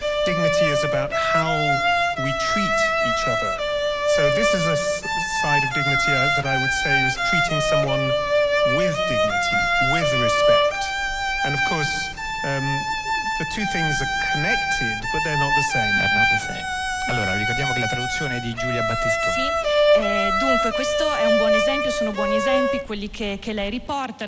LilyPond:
\new Staff \with { instrumentName = "violin" } { \time 4/4 \tempo 4 = 84 d''4. e''8 f''4 e''4~ | e''4 d''2 a''4 | f''4 g''4 f''8 dis''8 d''4~ | d''8 dis''8 f''4 d''4 g''4~ |
g''4 a''2 g''4~ | g''4 a''4 g''4 fis''4~ | fis''2 e''4. d''8 | e''4 d''2 cis''4 | }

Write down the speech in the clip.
Dignity is about how we treat each other. So, this is a side of dignity uh, that I would say is treating someone with dignity, with respect. And of course, um, the two things are connected, but they're not the same. They're not the same. Allora, ricordiamo che la traduzione è di Giulia Battistoni. Sì, eh, dunque questo è un buon esempio, sono buoni esempi quelli che, che lei riporta.